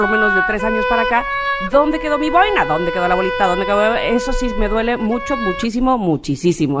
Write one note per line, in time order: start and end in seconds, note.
0.00 0.55 F#4
0.58 1.13 B4
1.13 1.70 C#5
1.71 5.09 B4
5.09 5.66 C#5